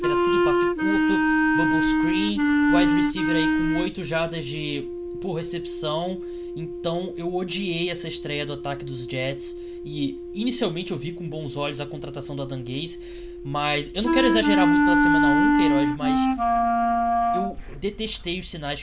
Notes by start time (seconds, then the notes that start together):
0.00 F4
0.75 D#4
2.34 D4
3.13 D#4
3.88 F4
14.03 E4
14.40 D4
15.99 C4
16.36 A#3